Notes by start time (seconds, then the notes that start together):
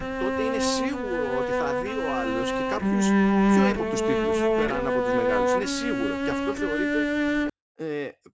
0.00 C4
0.92 B3
1.86 C4
2.80 G3
3.75 A3
4.71 B3
5.62 C#4
6.57 D4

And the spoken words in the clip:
τότε είναι σίγουρο ότι θα δει ο άλλος και κάποιους πιο ύποπτους τίτλους πέραν από τους μεγάλους. Είναι σίγουρο και αυτό θεωρείται ε,